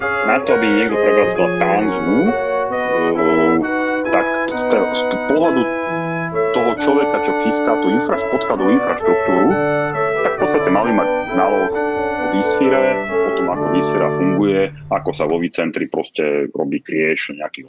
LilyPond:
<<
  \new Staff \with { instrumentName = "trumpet" } { \time 4/4 \tempo 4 = 133 f''4 fis''4 dis''4 gis''4 | fis''2 dis''4 e''4 | fis''4 gis''4 fis''2 | gis''2 e''4 fis''4~ |
fis''2 e''4 d''4 | e''4 fis''4 e''4 d''4 | g''2 fis''2 | e''2 d''2 | }
  \new Staff \with { instrumentName = "horn" } { \time 4/4 cis''2 c''4 cis''8 b'8 | ais'8 b'8 cis''4 b'4 ais'4 | b'1~ | b'2 cis''4 a'4~ |
a'2. b'8 d''8 | cis''4 d''4 cis''8 b'8 a'4 | b'4 a'2 b'4~ | b'4 a'8 g'8 fis'2 | }
  \new Staff \with { instrumentName = "trombone" } { \time 4/4 gis'4 ais'4 gis'2 | cis'4 fis'2 e'4 | fis'4 e'4 dis'2 | e'2. d'4~ |
d'2 e'4 fis'4 | a'2~ a'8 g'8 fis'8 e'8 | d'4 e'4 d'2~ | d'4 cis'4 a2 | }
  \new Staff \with { instrumentName = "tuba" } { \time 4/4 cis'8 c'8 ais4 gis8. fis16 f4 | fis8 gis8 ais4 b4 cis'4 | dis'4 e'4 b2 | e'4 e4 a4 d'4~ |
d'2 cis'4 b4 | a8 g8 d4 a4 d'8 cis'8 | b4 cis'4 d'8 cis'8 b8 a8 | g4 a4 d2 | }
>>